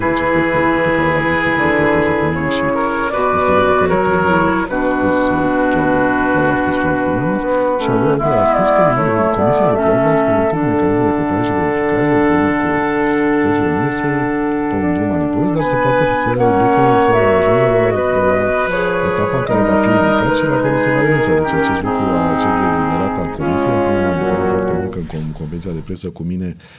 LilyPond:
<<
  \new Staff \with { instrumentName = "flute" } { \time 4/4 \tempo 4 = 77 b'2. cis''4 | d''4 cis''4 b'2~ | b'2~ b'8 e''8 d''8 cis''8 | d''8 e''4 fis''2~ fis''8~ |
fis''1 | gis''4 fis''4 e''4 dis''4 | cis''4 dis''4 b'4 ais'4 | gis'2 f'4 fis'4 | }
  \new Staff \with { instrumentName = "oboe" } { \time 4/4 gis'2.~ gis'8 ais'8 | b'4 ais'4 fis'2~ | fis'2~ fis'8 e'4.~ | e'8 a'2.~ a'8~ |
a'1 | b'4 cis''2 b'4~ | b'4 ais'4. gis'4 g'8 | dis'2 cis'2 | }
  \new Staff \with { instrumentName = "clarinet" } { \time 4/4 e'1 | fis'4. e'8 d'2~ | d'2 cis'8 b4 a8 | b8 cis'4 d'2~ d'8~ |
d'1~ | d'4 cis'4 fis'2 | gis'4 dis'2~ dis'8 cis'8 | c'2 gis4 fis4 | }
  \new Staff \with { instrumentName = "bassoon" } { \time 4/4 e2 d4 cis4 | b,4 fis4 b,2~ | b,4. b8 a8 gis4 a8~ | a4. d2~ d8~ |
d2. d'4 | b4 ais2 b4 | f4 g4 gis4 dis4 | gis,2 cis4 ais,4 | }
>>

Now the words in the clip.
Deci ăsta este lucru pe care l-a zis în conferința de presă cu mine și este un lucru care trebuie spus chiar de care l-a spus Franz Timmermans și al doilea lucru l-a spus că ei, Comisia lucrează astfel încât mecanismul de cooperare și verificare împreună cu autoritățile române să pe un drum anevoios, dar să poată să ducă, să ajungă la, la etapa în care va fi ridicat și la care se va renunța. Deci acest lucru, acest deziderat al Comisiei, eu m-am bucurat foarte mult că în convenția de presă cu mine